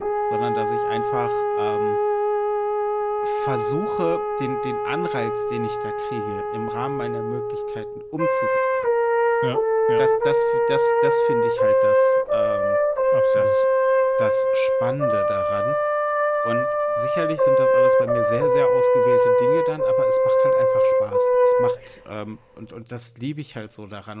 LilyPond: \new Staff \with { instrumentName = "horn" } { \time 4/4 \tempo 4 = 88 gis'1~ | gis'1~ | gis'1 | c''4 ais'4 a'4 ais'4~ |
ais'4 c''4 d''4 c''4~ | c''2 d''2~ | d''4. c''4 d''8 b'4~ | b'4 c''2 b'4 | }